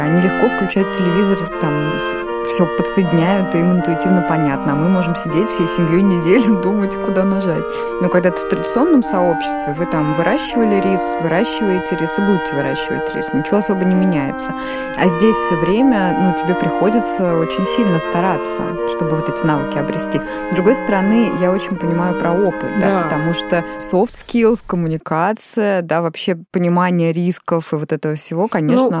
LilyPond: <<
  \new Staff \with { instrumentName = "flute" } { \time 4/4 \tempo 4 = 80 f''4 dis''2 d''4 | dis''4 f''4 dis''2 | d''2. dis''4 | g''4 gis''4 f''4 g''4~ |
g''2.~ g''8 gis''8 | ais''4 g''4 f''4 dis''4~ | dis''4 d''4 dis''4 c''4 | cis''4 ais'4 c''2 | }
  \new Staff \with { instrumentName = "oboe" } { \time 4/4 a'4 ais'4 c''4 ais'4~ | ais'4. a'8 ais'4 c''4 | ais'1~ | ais'4 c''4 ais'2~ |
ais'2. c''4 | d''4 ais'2 c''4~ | c''4 ais'2 gis'4~ | gis'4 ais'4 gis'2 | }
  \new Staff \with { instrumentName = "clarinet" } { \time 4/4 c'4 g'4 f'2 | ais8 c'8 d'4 c'8 ais8 f'4~ | f'4 g'4 gis'8 f'8 g'4 | d'4 dis'4 f'4 dis'4~ |
dis'1 | f'4 dis'4 f'4 g'4 | f'2 dis'2 | f'4 dis'2. | }
  \new Staff \with { instrumentName = "bassoon" } { \time 4/4 f4 g4 a4 ais4 | g4 d4 g4 a4 | ais4 g4 ais4 dis4 | dis'8 d'8 c'4 d'4 dis'4~ |
dis'4 dis4 dis'8 d'8 c'4 | ais4 dis'4 d'4 c'8 ais8 | a4 ais8 gis8 g4 gis8 fis8 | f4 g4 gis2 | }
>>